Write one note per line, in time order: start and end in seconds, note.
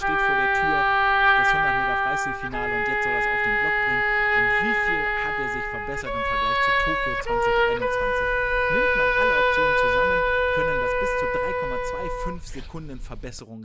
0.00 2.50 G4
2.52 6.05 G#4
6.05 7.22 C#5
7.25 7.80 A#4
7.80 12.36 B4